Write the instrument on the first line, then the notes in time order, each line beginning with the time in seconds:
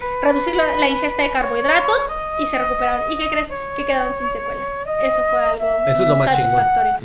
flute
0.00 B4
1.40 C#5
2.07 D#5
3.49 C#5
4.85 D#5
5.58 E5
6.28 F#5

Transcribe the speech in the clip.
reducir la, ingesta de carbohidratos y se recuperaron. ¿Y qué crees? Que quedaron sin secuelas. Eso fue algo Eso es lo más chingón. satisfactorio.